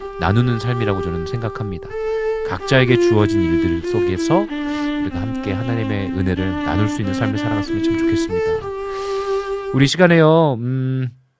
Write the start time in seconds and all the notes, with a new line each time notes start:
0.00 G4
1.89 A4
2.59 G4
2.87 F4
3.17 E4
3.82 F4
4.16 E4
4.49 D4
5.09 C4
6.36 D4
7.03 C4
7.34 D4
7.67 E4
8.29 A4
8.61 G4